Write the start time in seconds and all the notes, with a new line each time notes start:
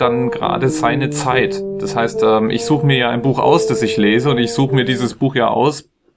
0.00 A#3
0.43 F3
0.63 D#3
0.83 D3
1.30 G3
2.13 A3
2.54 A#3
3.40 A3
4.26 A#3
4.67 G3